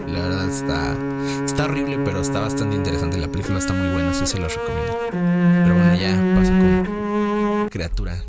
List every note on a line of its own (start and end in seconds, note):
0.00 3.43 C#3
3.46 4.30 C#4
4.30 5.12 A#3
5.12 5.98 F3
5.99 6.85 F#3
6.85 7.68 G#3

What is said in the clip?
La verdad está, está horrible, pero está bastante interesante. La película está muy buena, sí se los recomiendo. Pero bueno, ya pasa con criatura.